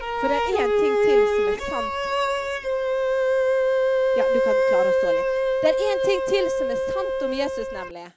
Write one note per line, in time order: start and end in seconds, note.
0.00 0.53 A#4
0.53 1.58 G#4
1.59 2.63 C#5
2.63 7.89 C5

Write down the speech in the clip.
For det er en ting til som er sant ja, du kan klare å stå litt. Det er én ting til som er sant om Jesus, nemlig.